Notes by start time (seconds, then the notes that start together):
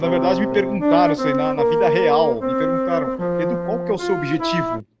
0.00 C3
0.79 D4
1.16 C4
1.56 A#3
2.40 C4
3.18 F3
3.97 F4
4.38 E4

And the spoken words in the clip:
Na verdade, me perguntaram isso aí na, na vida real. Me perguntaram, Edu, qual que é o seu objetivo?